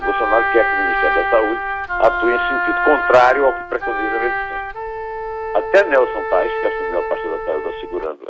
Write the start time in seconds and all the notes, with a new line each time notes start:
0.00 G4
1.87 F4
3.80 G4
4.74 A4